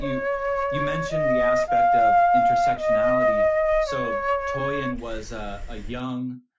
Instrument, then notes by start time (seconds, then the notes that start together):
flute
0.00 C#5
1.10 D#5
1.67 F5
2.75 D#5
3.86 C#5